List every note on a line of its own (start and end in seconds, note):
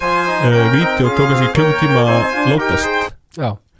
0.00 0.50 F3
0.00 0.27 F4
0.00 0.50 C5
0.00 0.51 G#5
0.27 0.52 D#4
0.50 0.76 A#3
0.50 0.79 C#4
0.50 1.02 A#4
0.50 1.04 G5
0.79 1.05 C4
0.79 1.03 D#4
1.03 1.30 C#4
1.03 1.54 F4
1.03 1.54 G#4
1.03 1.55 F5
1.30 1.54 C4
1.54 2.05 A#3
1.54 2.06 A#4
1.54 2.05 C#5
1.54 2.04 G5
2.04 2.33 C4
2.04 2.32 D#4
2.04 2.56 C5
2.04 2.56 G#5
2.32 2.58 D4
2.32 2.57 F4
2.56 3.09 D#4
2.56 2.83 G4
2.56 2.82 A#4
2.56 3.09 G5
2.82 3.09 G#4
2.82 3.08 C5